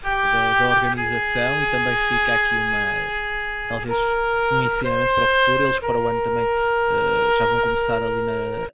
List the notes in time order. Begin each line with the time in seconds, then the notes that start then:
0.03 G4
0.95 G#4
3.88 A#4
4.83 C5
5.82 A#4